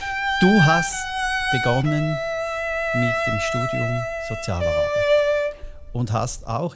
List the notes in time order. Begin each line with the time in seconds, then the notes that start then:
0.00 G5
0.91 F#5
1.85 E5
4.60 D5